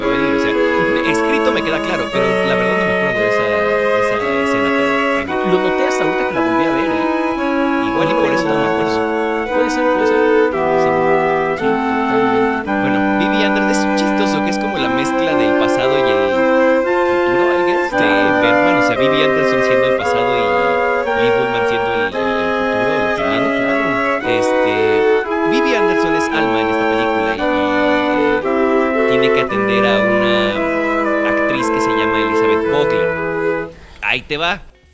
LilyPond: <<
  \new Staff \with { instrumentName = "trumpet" } { \time 4/4 \tempo 4 = 57 cis''2 dis''2 | e''4 fis''4 gis''2 | fis''2 e''4 fis''4 | g''1 |
a''4 g''8 f''8 dis''4 f''4 | g''4 gis''4 e''4 fis''4 | gis''4 g''4 fis''4 e''4 | d''4 e''8 d''8 c''4 b'4 | }
  \new Staff \with { instrumentName = "violin" } { \time 4/4 gis'4 cis''2 c''4 | cis''4 b'2 cis''4~ | cis''4 b'8 a'8 g'4 a'4 | b'2 c''2~ |
c''4 d''4 c''4 cis''4~ | cis''4 dis''4. cis''8 b'8 a'8 | gis'4 cis''4 d''8. a'16 g'8 a'8 | b'2~ b'8 a'4 gis'8 | }
  \new Staff \with { instrumentName = "clarinet" } { \time 4/4 e'2 a'4 gis'4~ | gis'4 fis'4 e'2~ | e'4 dis'4 b4 c'4 | d'2 e'8 f'8 g'8 e'8 |
f'4 d'4 g'4 gis'4 | ais'4 gis'2 fis'4 | e'2 d'4 e'8 fis'8 | g'8 f'8 e'2. | }
  \new Staff \with { instrumentName = "bassoon" } { \time 4/4 cis'8 b8 a8 gis8 fis4 gis4 | cis'4 dis'4 e'8 dis'8 cis'8 b8 | a4 b4 e4 a4 | g2 c'8 d'8 e'8 c'8 |
f'4 b4 c'4 b4 | ais4 c'4 cis'4 dis'4 | e'4 a4 b4 c'4 | g4 gis4 a4 e4 | }
>>